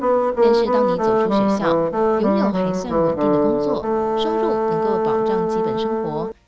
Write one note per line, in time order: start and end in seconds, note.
0.00 0.32 B3
0.36 0.65 A#3
0.65 0.96 B3
0.97 1.28 A3
1.28 1.59 G3
1.59 1.91 E3
1.91 2.22 A3
2.22 2.52 G3
2.52 2.83 F#3
2.89 3.15 E3
3.15 3.78 D3
3.82 6.32 A3